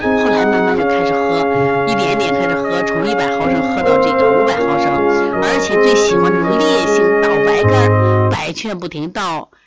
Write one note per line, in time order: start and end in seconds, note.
0.00 0.77 C4
0.00 0.76 D#4
0.00 3.79 G#4
0.00 0.37 G#5
0.37 0.75 F#5
0.76 3.80 C#4
0.76 1.53 C#4
0.76 2.63 F5
1.54 2.28 C#3
2.28 3.41 C#4
2.63 3.01 D#5
3.06 5.31 F5
3.43 3.81 C4
3.79 4.18 A#3
3.79 4.55 C4
3.79 4.55 C5
4.18 4.54 A3
4.54 4.92 A#3
4.54 5.69 C#4
4.54 5.34 F4
4.95 5.33 G#3
5.31 5.68 F#3
5.31 5.69 A#4
5.31 6.07 D#5
5.68 6.06 G#3
5.68 6.06 C4
5.68 6.44 G#4
6.06 6.46 F3
6.06 7.57 C#4
6.06 6.43 C#5
6.43 6.83 F#3
6.43 6.83 A#4
6.43 8.33 D#5
6.83 7.59 G#3
6.83 7.97 G#4
7.61 8.35 G#2
7.61 8.35 C4
7.97 8.35 F#4